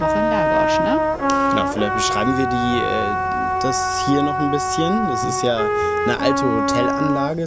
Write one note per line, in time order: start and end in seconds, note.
0.00 1.17 D#4
1.18 1.77 C#4
1.78 5.56 F#4
5.56 6.15 G#4
6.18 7.32 C#4